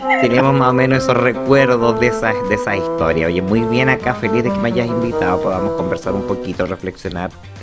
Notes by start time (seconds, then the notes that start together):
0.00 C4
0.43 B3
0.89 C4
1.32 C3
1.55 B3
1.78 A3
2.23 B3
2.66 E3
3.54 A3
4.01 G#3
4.22 A3
4.44 G3
4.69 F#3
4.86 E3
5.09 D#3
5.54 E3
6.03 B2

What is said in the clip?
tenemos más o menos esos recuerdos de esa, de esa historia. Oye, muy bien acá, feliz de que me hayas invitado, podamos conversar un poquito, reflexionar,